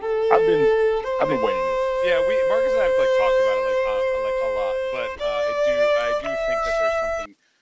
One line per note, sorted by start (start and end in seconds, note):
0.00 1.03 A4
1.03 5.17 C5
5.19 6.22 D5
6.23 7.26 E5